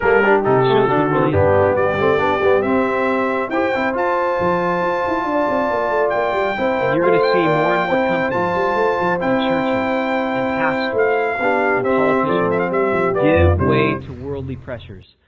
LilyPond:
<<
  \new Staff \with { instrumentName = "trumpet" } { \time 4/4 \tempo 4 = 137 ais'4 a'2 g'4 | d''2 e''2 | g''4 a''2.~ | a''2 g''2 |
f''8 g''2~ g''8 a''4~ | a''4 g''2.~ | g''4 f''2 e''4 | d''8 e''16 f''16 e''4 d''4 c''4 | }
  \new Staff \with { instrumentName = "horn" } { \time 4/4 a'8 g'4. fis'4 d'4 | g'1 | c''1 | d''2. c''4~ |
c''4 d''4 c''2~ | c''1~ | c''2 g'2 | a'4 g'4. f'8 e'4 | }
  \new Staff \with { instrumentName = "trombone" } { \time 4/4 ais8 d'8 dis'8 a8 d'8 c'8 b4~ | b8 c'8 d'8 b8 c'2 | g'8 e'8 f'2.~ | f'2. e'4 |
f'2 e'4 f'4~ | f'4 e'2.~ | e'2 d'4 c'4~ | c'2 b4 g4 | }
  \new Staff \with { instrumentName = "tuba" } { \time 4/4 g4 c4 d4 g,4 | g8 a8 b8 g8 c'2 | e'8 c'8 f'4 f4 f'8 e'8 | d'8 c'8 ais8 a8 ais8 g8 c'8 ais8 |
a4 ais4 c'4 f8 g8 | a8 f8 c'2.~ | c'4 a4 b4 c'4 | f4 g8 f8 g8 f,8 c4 | }
>>